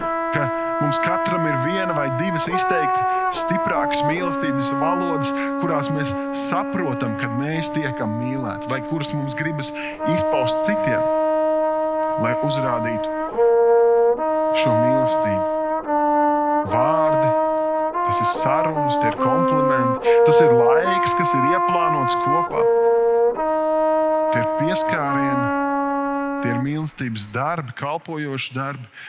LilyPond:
\new Staff \with { instrumentName = "trombone" } { \time 4/4 \tempo 4 = 72 e'2. fis'4 | e'8 d'8 cis'2.~ | cis'4 d'2. | dis'1 |
ais4 dis'2 d'4 | dis'4. f'8 dis'8 d'8 c'4 | ais4 f'2 ais4 | dis'2 cis'2 | }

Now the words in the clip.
ka mums katram ir viena vai divas izteikti stiprākas mīlestības valodas, kurās mēs saprotam, kad mēs tiekam mīlēti, vai kuras mums gribas izpaust citiem, lai uzrādītu šo mīlestību. Vārdi, tas ir sarunas, tie ir komplimenti, tas ir laiks, kas ir ieplānots kopā. Tie ir pieskārieni, tie ir mīlestības darbi, kalpojoši darbi